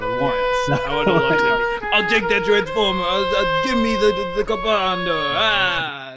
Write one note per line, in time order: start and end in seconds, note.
0.00 0.90 B4
0.90 1.80 A#4
1.80 2.21 G#4
2.21 2.65 A#4
2.65 4.45 C5
4.47 5.81 C#5